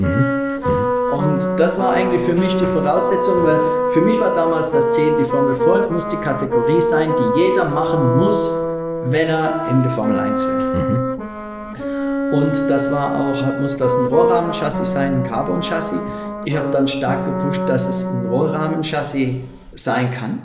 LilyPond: \new Staff \with { instrumentName = "bassoon" } { \time 4/4 \tempo 4 = 102 cis'4 b4 fis4 b,4 | fis4 b2. | ais4 b8 ais8 gis4 ais4 | b4 e2. |
e'4 c'2 gis4 | cis'2.~ cis'8 b8 | ais8 gis8 fis4 gis2 | cis4 fis2. | }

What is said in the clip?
Mhm. Mhm. Und das war eigentlich für mich die Voraussetzung, weil für mich war damals das Ziel, die Formel Ford muss die Kategorie sein, die jeder machen muss, wenn er in die Formel 1 will. Mhm. Und das war auch, muss das ein Rohrrahmenchassis sein, ein Carbon-Chassis. Ich habe dann stark gepusht, dass es ein Rohrrahmenchassis sein kann.